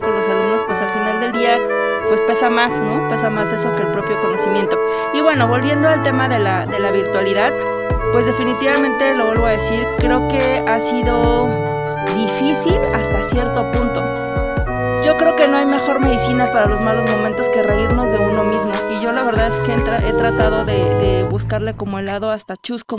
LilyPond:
<<
  \new Staff \with { instrumentName = "trumpet" } { \time 4/4 \tempo 4 = 90 cis''4 d''4 e''8 d''8 cis''4 | b'2 cis''8 b'8 cis''4 | a'2 e''2 | cis''4 d''4 e''4 fis''4~ |
fis''2 g''4 e''4 | fis''2 dis''4. e''8 | fis''4 dis''4 e''4 dis''8 cis''8 | b'8 ais'8 b'4 ais'4 gis'4 | }
  \new Staff \with { instrumentName = "horn" } { \time 4/4 a'2 b'4 a'4~ | a'4 gis'4 a'8 gis'8 a'4 | e'2 b'2 | a'4. gis'8 a'2~ |
a'2 b'2 | cis''2 b'2 | cis''4 b'2 ais'4 | gis'2 g'4 dis'4 | }
  \new Staff \with { instrumentName = "trombone" } { \time 4/4 e'4 fis'4 e'2 | fis'4 e'4. d'8 e'4 | cis'2 e'2~ | e'4 d'4 e'4 d'4~ |
d'1 | cis'2 fis'2~ | fis'2 b8 cis'8 dis'4~ | dis'4 e'8 cis'8 ais8 b16 cis'16 b4 | }
  \new Staff \with { instrumentName = "tuba" } { \time 4/4 a4 fis4 gis4 a4 | d4 e4 a2 | a,2 gis2 | a4 b4 cis'4 d'4~ |
d'4 d4 g4 gis4 | ais2 b2 | ais4 b8 ais8 gis4 g4 | gis4 cis4 dis4 gis,4 | }
>>